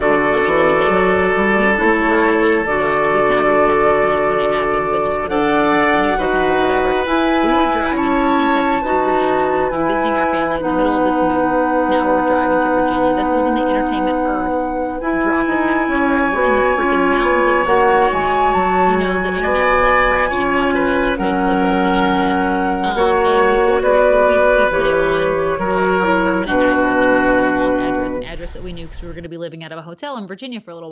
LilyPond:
<<
  \new Staff \with { instrumentName = "flute" } { \time 4/4 \tempo 4 = 68 d''2 cis''4 d''4~ | d''2 fis''2 | gis''4 a''2 gis''4 | fis''1~ |
fis''4 gis''2. | fis''8 gis''8 a''8 gis''2~ gis''8 | fis''2. d''4 | cis''2 b'2 | }
  \new Staff \with { instrumentName = "oboe" } { \time 4/4 a'1~ | a'2 d''4 b'4~ | b'4 cis''4 b'2~ | b'1~ |
b'2 cis''2~ | cis''2 d''4 cis''8 b'8 | ais'2 cis''4 b'4~ | b'4 ais'4 fis'2 | }
  \new Staff \with { instrumentName = "clarinet" } { \time 4/4 fis'2 e'4 fis'4~ | fis'2 a'4 fis'4 | e'2 fis'4 e'4 | dis'1~ |
dis'4 e'4. fis'8 f'4 | fis'2. f'4 | cis'2 fis'2 | g'4 fis'8 e'8 d'2 | }
  \new Staff \with { instrumentName = "bassoon" } { \time 4/4 d8 e8 fis8 g8 a4 d4~ | d2 d'4 dis'4 | e'4 cis'4 dis'4 e'4 | b1~ |
b4 e'8 dis'8 cis'8 b8 cis'8 b8 | ais8 gis8 fis4 b4 cis'4 | fis2 ais4 b4 | e4 fis4 b,2 | }
>>